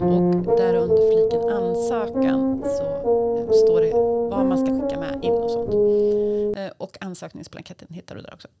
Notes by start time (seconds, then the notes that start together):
0.00 F3
0.47 A#3
0.87 A3
1.29 A#3
2.14 C4
2.61 C#4
3.03 A#3
3.48 A3
3.91 A#3
4.35 C4
4.78 C#4
5.23 A#3
5.67 G#3